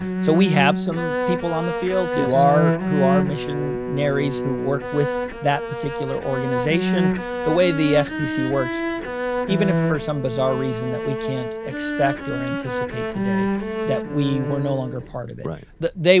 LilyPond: \new Staff \with { instrumentName = "cello" } { \time 4/4 \tempo 4 = 128 fis2 b4 ais4 | b4 e4 fis4 b,4~ | b,2~ b,16 b4 ais8.~ | ais4~ ais16 b4 fis4 b8.~ |
b16 cis'4 dis'4 e'4 b8.~ | b16 e4 a2~ a8.~ | a4 d'4 cis'4 b8 a8 | g4 a4 d2 | }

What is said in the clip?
So we have some people on the field who Yes. are who are missionaries who work with that particular organization. The way the SBC works, even if for some bizarre reason that we can't expect or anticipate today, that we were no longer part of it, right? th- they